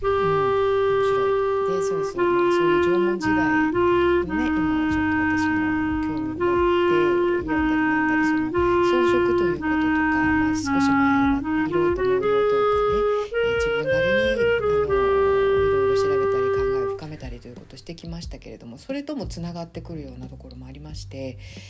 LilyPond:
\new Staff \with { instrumentName = "clarinet" } { \time 4/4 \tempo 4 = 113 g'1 | f'2 dis'4 f'4 | dis'1 | f'2 dis'2 |
f'2 dis'2 | cis'4. dis'8 f'8 fis'8 gis'4~ | gis'4 ais'4 c''4 ais'8 gis'8 | g'1 | }